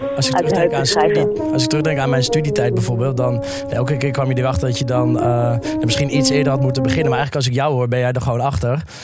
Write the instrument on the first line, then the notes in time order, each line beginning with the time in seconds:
tuba
0.00 C#4
0.22 C4
0.43 A#3
0.89 G#3
1.38 D#4
1.82 C#4
2.03 B3
2.27 A#3
2.46 G#3
2.71 F#3
3.16 C#4
4.94 D#4
5.19 F4
5.40 C#4
5.64 D#4
5.87 C#4
6.13 C4
6.52 C#4
6.75 C4
6.99 A#3